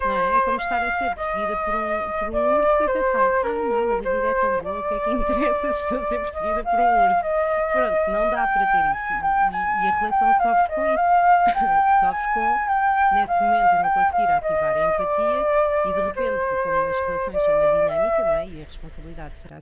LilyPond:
\new Staff \with { instrumentName = "flute" } { \time 4/4 \tempo 4 = 104 c''4 f''4 dis''2 | d''4 c''4 ais'4 c''4 | d''2. dis''8 f''8~ | f''8 dis''2 g''4 gis''8 |
g''8 gis''4 g''8 f''8 dis''8 f''4 | g''4 gis''4 g''4 f''4 | g''8 f''8 dis''4 d''2 | c''2 d''4 e''4 | }